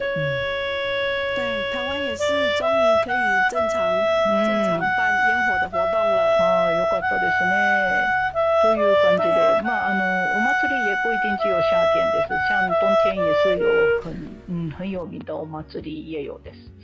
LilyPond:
\new Staff \with { instrumentName = "clarinet" } { \time 4/4 \tempo 4 = 137 cis''1~ | cis''4 d''4 e''4 fis''4 | e''2. fis''4~ | fis''4 e''2. |
fis''2. e''4 | d''4 e''4 fis''2~ | fis''2 e''2 | fis''4 e''4 d''4 ais'4 | }